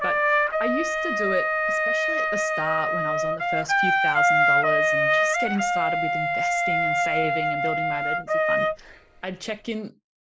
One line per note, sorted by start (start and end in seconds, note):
0.00 0.48 D5
0.51 3.39 D#5
3.39 3.63 F5
3.68 4.15 G5
4.15 4.63 F5
4.63 5.33 D#5
5.33 5.45 F5
5.45 5.57 F#5
5.58 8.24 F5
8.27 8.75 D#5